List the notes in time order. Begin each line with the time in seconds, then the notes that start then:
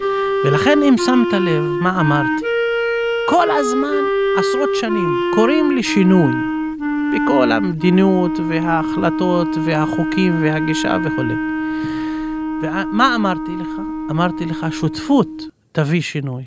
0.00 G4
0.95 F4
1.95 D#4
2.41 A#4
3.38 G#4
3.88 G4
4.85 F4
5.80 D#4
6.77 D4
7.76 D#4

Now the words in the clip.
ולכן אם שמת לב מה אמרתי, כל הזמן, עשרות שנים, קוראים לשינוי בכל המדיניות וההחלטות והחוקים והגישה וכולי. ומה אמרתי לך? אמרתי לך, שותפות תביא שינוי.